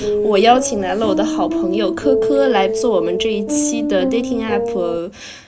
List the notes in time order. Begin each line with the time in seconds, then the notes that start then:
0.00 G#3
0.51 C#4
1.02 D#4
1.48 E4
2.02 A3
3.47 D4
3.97 C4
4.48 A#3